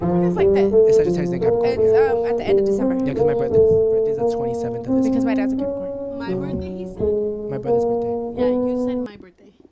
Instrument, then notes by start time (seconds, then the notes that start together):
tuba
0.01 F3
0.36 G3
0.71 A3
1.04 F3
1.40 A#3
1.75 A3
2.07 A#3
2.46 G3
2.78 C4
3.15 A#3
3.50 A3
4.17 A#3
4.87 C4
5.57 C#4
6.26 F#3
6.99 G#3
7.65 A#3
8.37 B3